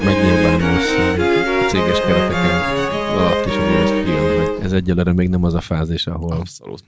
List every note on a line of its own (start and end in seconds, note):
0.00 0.59 G#3
0.00 0.58 D#4
0.00 0.59 C5
0.00 0.58 G#5
0.59 0.87 A#3
0.59 0.84 C#4
0.59 1.17 A#4
0.59 1.18 F#5
0.84 1.16 C4
0.84 1.13 D#4
1.16 1.71 C#4
1.16 1.44 F4
1.16 1.45 G#4
1.16 1.74 F5
1.44 1.72 F#4
1.44 1.74 A#4
1.71 2.00 G#3
1.71 3.47 G#4
1.71 2.30 C5
1.71 2.31 D#5
2.04 2.31 F#3
2.30 2.60 F3
2.30 3.16 C#5
2.30 2.75 F5
2.60 2.89 C#3
2.75 2.90 F#5
2.90 3.47 G#3
2.90 3.45 D#5
3.19 3.48 C5
3.45 4.04 G3
3.45 4.62 D#4
3.45 4.04 A#4
3.45 4.03 C#5
4.04 4.62 G#3
4.04 4.62 G#4
4.04 4.63 C5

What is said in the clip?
megnyilvánulsz a céges kereteken alatt is azért ez kijön, hogy ez egyelőre még nem az a fázis, ahol Abszolút